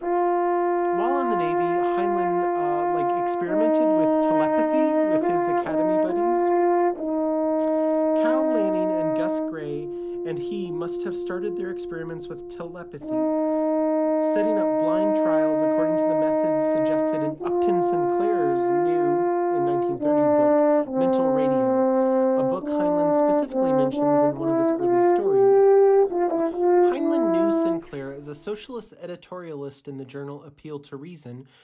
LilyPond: \new Staff \with { instrumentName = "horn" } { \time 4/4 \tempo 4 = 69 f'1 | dis'2 f'8 dis'8 f'4 | dis'2. f'4~ | f'2. dis'4~ |
dis'1 | f'2. d'4 | c'2 d'4 c'8 d'8 | e'8 f'8 g'4 f'16 e'16 f'8 e'4 | }